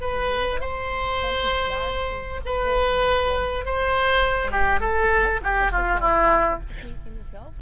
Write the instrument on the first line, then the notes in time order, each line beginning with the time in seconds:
oboe
0.00 B4
0.60 C5
2.45 B4
3.65 C5
4.51 G4
4.80 A4
5.43 G4
5.71 F4
5.99 E4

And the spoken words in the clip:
creëren van iets waardevols voor mijn klanten. En ik heb dit proces wel vaker gezien in mezelf.